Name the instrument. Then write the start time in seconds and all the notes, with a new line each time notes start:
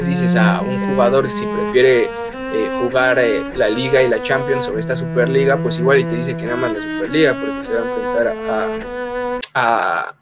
cello
0.00 F3
0.58 G3
1.17 G#3
1.75 A#3
2.32 C4
2.92 C#4
3.55 A#3
4.13 B3
4.74 E3
6.47 E4
6.75 D#4
7.07 C#4
7.64 B3
8.22 A3
8.82 B3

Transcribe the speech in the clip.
dices a un jugador si prefiere eh, jugar eh, la Liga y la Champions o esta Superliga, pues igual y te dice que nada más la Superliga porque se va a enfrentar a,